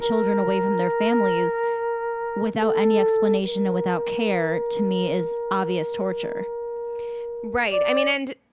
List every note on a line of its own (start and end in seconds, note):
0.00 2.56 A#4
2.58 3.43 A4
3.43 7.70 A#4
7.70 8.13 D5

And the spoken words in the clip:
children away from their families without any explanation and without care to me is obvious torture. Right. I mean, and